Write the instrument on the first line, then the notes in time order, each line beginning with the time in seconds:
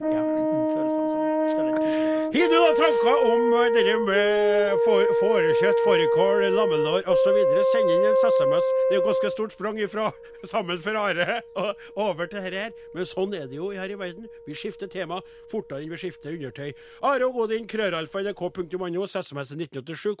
horn
0.01 D#4
2.36 A#4
4.11 G#4
4.67 A#4
7.07 C5
9.41 A#4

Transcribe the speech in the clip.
Ja. Følelsene som spiller et puslespill. Altså. Har du da tanker om eh, det med får- fårekjøtt, fårikål, lammelår osv.? Send inn en SMS. Det er jo ganske stort sprang ifra sammen for Are og over til dette her. Men sånn er det jo her i verden. Vi skifter tema fortere enn vi skifter undertøy. Are og Odin, krøralfa nrk.no, SMS 1987.